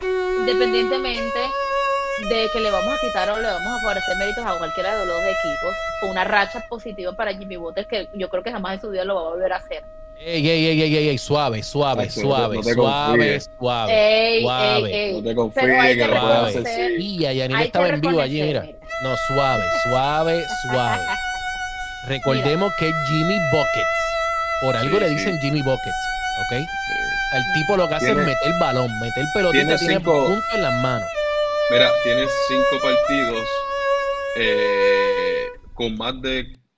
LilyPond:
\new Staff \with { instrumentName = "violin" } { \time 4/4 \tempo 4 = 54 fis'4 cis''4 dis''4 fis''4 | e''2 dis''2~ | dis''1~ | dis''1~ |
dis''4 e''4 fis''2 | e''2. fis''4 | g''4 e''4 fis''4 e''4 | d''4 cis''8 d''16 e''16 cis''4 b'4 | }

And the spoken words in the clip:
independientemente de que le vamos a quitar o le vamos a favorecer méritos a cualquiera de los dos equipos, fue una racha positiva para Jimmy Butler que yo creo que jamás en su vida lo va a volver a hacer. Ey, ey, ey, ey, ey, suave, suave, suave, suave, suave, suave. No te confíes que lo puedas hacer. Y Yanil estaba en vivo allí, mira. No, suave, suave, suave. Recordemos que es Jimmy Buckets. Por algo le dicen Jimmy Buckets, ¿ok? el tipo lo que hace es meter el balón, meter el pelotito, tiene, puntos en las manos. Mira, tiene cinco partidos eh, con más de